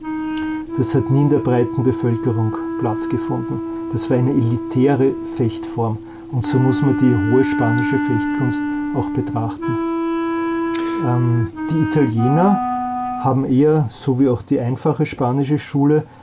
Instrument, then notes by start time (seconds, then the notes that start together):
clarinet
0.00 D#4
0.64 E4
6.40 D4
9.58 E4
11.52 D#4
12.13 B3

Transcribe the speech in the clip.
Das hat nie in der breiten Bevölkerung Platz gefunden. Das war eine elitäre Fechtform und so muss man die hohe spanische Fechtkunst auch betrachten. Ähm, die Italiener haben eher, so wie auch die einfache spanische Schule,